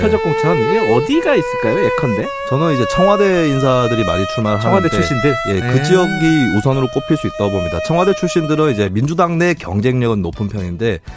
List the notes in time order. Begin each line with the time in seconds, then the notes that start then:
0.00 A4
1.11 B4
2.22 C#5
3.32 D#5
4.44 E5
5.56 F#5
6.71 D#5